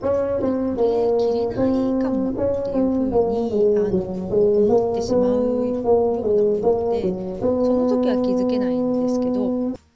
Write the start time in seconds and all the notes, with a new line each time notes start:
0.02 C#4
0.41 C4
0.77 A#3
1.56 C4
2.37 C#4
2.72 C4
3.11 A#3
3.50 G#3
3.91 F#3
4.30 G#3
4.69 A#3
5.08 B3
5.84 A#3
6.22 G#3
6.62 A#3
7.01 F#3
7.41 B3